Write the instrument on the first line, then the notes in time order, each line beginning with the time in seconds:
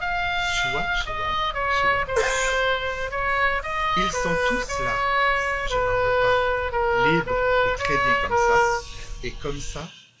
oboe
0.00 F5
1.06 D#5
1.54 C#5
2.07 C5
3.11 C#5
3.62 D#5
4.13 B4
4.68 C#5
5.70 B4
6.71 A#4
7.26 B4
7.78 C#5
8.29 A#4